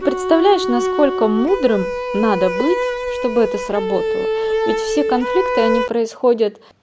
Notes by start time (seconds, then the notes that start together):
0.00 F#4
1.47 B4
3.73 A4
5.20 B4